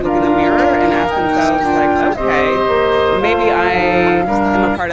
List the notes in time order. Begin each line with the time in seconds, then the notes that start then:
0.00 D4 F4 A#4
0.06 F5
1.10 D#4 G5
1.62 D4 F4
2.14 C4 G4 C5 D#5
2.67 A#3
3.20 A3 F4 F5
3.71 F3 D#4 A4
4.25 G3 D4 A#4